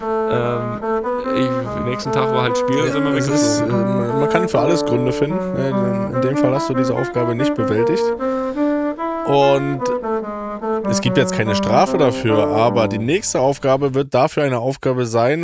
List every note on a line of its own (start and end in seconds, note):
0.00 0.41 A3
0.42 0.81 G#3
0.81 1.01 A3
1.02 1.23 B3
1.23 1.63 C4
1.64 2.04 G#3
2.04 2.44 A3
2.45 2.86 B3
2.87 3.27 C#4
3.28 3.68 D4
3.70 4.07 G3
4.07 4.48 A3
4.51 5.28 D3
5.28 5.69 F#3
5.69 6.10 G3
6.12 6.32 C4
6.32 6.52 D4
6.52 6.72 E4
6.72 6.93 C4
6.95 7.14 F4
7.14 7.34 E4
7.38 7.56 D4
7.56 7.76 C4
7.76 8.16 A#3
8.18 8.54 C4
8.54 8.95 D4
8.97 9.38 E4
9.40 9.78 F4
9.78 9.99 B3
10.02 10.21 A3
10.21 10.60 G#3
10.60 10.80 A3
10.82 11.03 G3
11.04 11.44 F#3
11.44 11.83 G3
11.83 12.24 C3
12.27 12.64 D3
12.64 13.04 G2